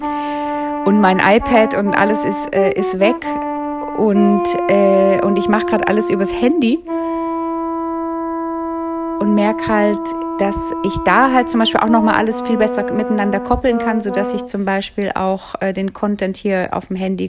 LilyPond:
\new Staff \with { instrumentName = "saxophone" } { \time 4/4 \tempo 4 = 132 d'2. cis'4 | d'4. g'8 fis'8 e'8 d'4~ | d'4 f'2.~ | f'2. e'4~ |
e'1~ | e'1~ | e'2 dis'4 b4~ | b2 ais4 b4 | }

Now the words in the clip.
und mein iPad und alles ist, äh, ist weg. Und, äh, und ich mache gerade alles übers Handy und merke halt, dass ich da halt zum Beispiel auch nochmal alles viel besser miteinander koppeln kann, so dass ich zum Beispiel auch äh, den Content hier auf dem Handy